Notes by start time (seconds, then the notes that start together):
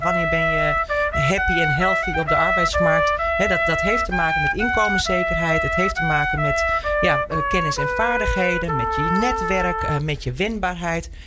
0.00 E5
0.88 D5
1.12 E5
1.36 F#5
1.79 E5
2.03 F#5
2.13 G5
2.26 E5
2.72 D5
3.17 E5
4.10 G5
4.58 F#5
5.04 E5
5.95 F#5
6.37 E5
6.83 D5
7.30 C#5
7.76 B4
8.67 A4